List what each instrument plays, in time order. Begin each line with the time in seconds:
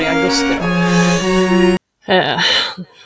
0.00 cello A#3, viola C#4, violin A#4 F5
0.29 violin F#5
0.59 cello F3, viola G#4, violin C#5 G#5
1.20 cello F#3, viola F#4, violin A#5
1.48 viola F4